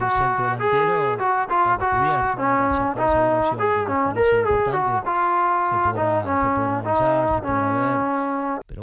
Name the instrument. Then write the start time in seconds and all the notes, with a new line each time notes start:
trombone
0.00 F#4
0.59 G#4
1.18 F#4
1.49 F4
1.80 F#4
2.37 C#4
2.97 D#4
3.59 G#4
3.87 C#4
4.15 A#4
4.44 G#4
4.73 F#4
5.05 F4
5.96 D#4
6.24 C#4
6.85 D#4
7.42 C#4